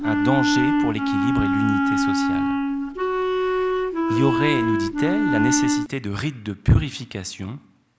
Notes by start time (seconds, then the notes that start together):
0.00 D4
0.94 C#4
2.95 F#4
3.92 E4
4.92 D4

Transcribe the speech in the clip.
un danger pour l'équilibre et l'unité sociale. Il y aurait, nous dit-elle, la nécessité de rites de purification